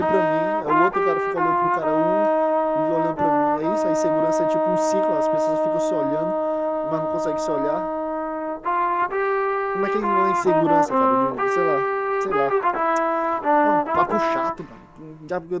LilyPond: \new Staff \with { instrumentName = "trombone" } { \time 4/4 \tempo 4 = 132 dis'4. f'8 g'4 f'4 | dis'2. d'4 | dis'1~ | dis'1~ |
dis'2. f'4 | g'2 f'4 dis'8 d'8 | c'4 g'2 gis'8 g'16 f'16 | e'4. d'4 e'16 f'16 e'4 | }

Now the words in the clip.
e pra mim. O outro cara fica olhando pro cara um e olhando para mim. É isso, a insegurança é tipo um ciclo, as pessoas ficam se olhando, mas não conseguem se olhar. Como é que é uma insegurança, cara? De, sei lá, sei lá. Não, papo chato, mano. Já porque eu